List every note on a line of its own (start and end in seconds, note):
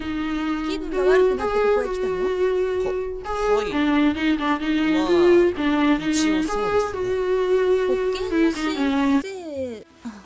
0.00 0.90 D#4
0.91 1.38 F#4
1.39 1.84 G#4
1.84 3.22 F#4
3.24 3.70 G#4
3.71 4.15 D4
4.15 4.38 D#4
4.38 4.60 D4
4.60 5.06 D#4
5.06 5.53 F4
5.57 5.99 D4
5.99 6.45 D#4
6.48 6.93 G#4
6.93 8.30 F#4
8.30 8.53 E4
8.55 8.75 D#4
8.75 9.21 C#4